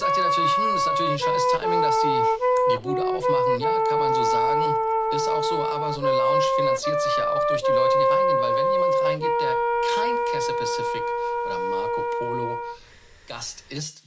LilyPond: \new Staff \with { instrumentName = "saxophone" } { \time 4/4 \tempo 4 = 150 cis''2. b'4 | a'2 b'4 fis'4 | b'4 a'2.~ | a'2. c''4~ |
c''4 d''2 c''4~ | c''2. ais'4~ | ais'1~ | ais'1 | }